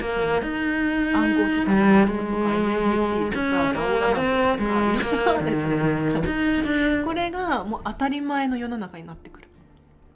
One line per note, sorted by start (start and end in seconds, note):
0.00 0.41 A#3
0.41 1.66 D#4
1.66 2.07 G3
2.07 3.32 G#3
3.34 3.74 C#4
3.74 4.16 A#3
4.16 4.57 C4
4.58 5.00 G#3
5.02 5.40 A#3
5.40 6.23 D#3
6.25 6.64 D#4
6.64 7.06 D4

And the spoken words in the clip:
何？暗号資産がなんとかとか NFT とか DAO がなんとかとかいろいろあるじゃないですか。これがもう当たり前の世の中になってくる。